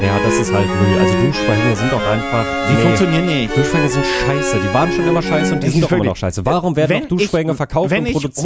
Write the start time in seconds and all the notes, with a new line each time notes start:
0.00 G#3 D#4 B4 G#5
0.24 F4
0.44 F#3 F#4 A#4 A#5
0.67 G#4 C#5
0.88 F#4
1.11 F4
1.31 G#3 D#4 C5 G#5
1.53 A#3 C#5
1.73 C4 G#4 D#5 F#5
1.96 G#3 C5 F5
2.15 C#4 C#5
3.46 D4 F#4 A4 F#5
3.68 B4 G#5
3.89 C#4 C#5 A5
4.12 B3
4.32 C#4 G#5
4.79 C#3 F4
4.99 B4
5.21 F#3 C#4 A#4 F#5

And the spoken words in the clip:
Ja, das ist halt Müll. Also Duschvorhänge sind auch einfach. die nee. funktionieren nicht. Duschvorhänge sind scheiße. Die waren schon immer scheiße und die Ich sind doch immer noch scheiße. Warum werden Wenn noch Duschvorhänge ich, verkauft wenn und ich produziert?